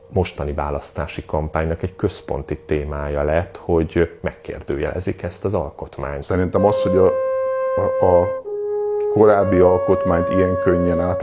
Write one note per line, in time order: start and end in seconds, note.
0.00 6.54 A#4
6.54 8.42 C5
8.45 9.37 G#4
9.37 11.22 C#5